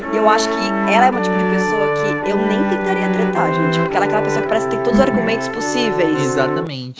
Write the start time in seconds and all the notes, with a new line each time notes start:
0.00 A3 C#4 E4 A4
0.58 G3
1.10 F#3 D4 A4 D5
1.67 D3
2.22 G3 G4 B4
2.80 F#3
3.34 E3 C4 C5
3.89 D3 D4 B4
4.43 C3 E4 A4
5.54 D3 D4 F#4
6.11 C4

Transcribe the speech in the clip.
E eu acho que ela é uma tipo de pessoa que eu nem tentaria tretar, gente. Porque ela é aquela pessoa que parece que tem todos os Uhum. argumentos possíveis. Exatamente.